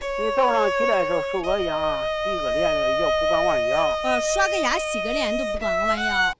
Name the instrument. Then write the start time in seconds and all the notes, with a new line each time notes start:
violin
0.01 C#5
1.43 D#5
5.61 E5
5.97 F#5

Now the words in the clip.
你早上起来的时候刷个牙、洗个脸，那个腰不管弯腰。呃，刷个牙、洗个脸都不管弯腰。